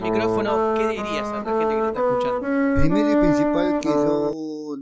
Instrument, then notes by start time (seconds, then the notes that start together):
bassoon
0.00 A2
0.45 A3
0.96 G#3
1.44 A3
1.94 B3
2.40 C#4
2.88 D4
3.83 D3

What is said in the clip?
micrófono? ¿Qué dirías a la gente que te está escuchando? Primero y principal que yo